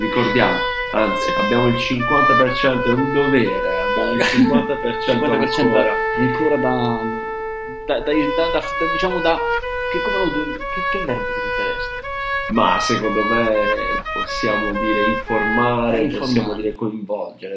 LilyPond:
\new Staff \with { instrumentName = "oboe" } { \time 4/4 \tempo 4 = 122 b'2 c''2 | d''4 cis''8 b'8 a'4 b'4~ | b'4 a'2.~ | a'1~ |
a'8 b'4 cis''4 b'8 ais'8 b'8~ | b'4. cis''4 b'4.~ | b'8 cis''4 dis''4 cis''4 c''8 | cis''8 dis''8 cis''4 c''4 gis'4 | }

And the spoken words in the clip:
Ricordiamo, anzi, abbiamo il 50%, è un dovere, abbiamo il 50%, 50% ancora. ancora da, da, da, da, diciamo da, che, come lo, che, che verbo utilizzeresti? Ma secondo me possiamo dire informare, informare. possiamo dire coinvolgere.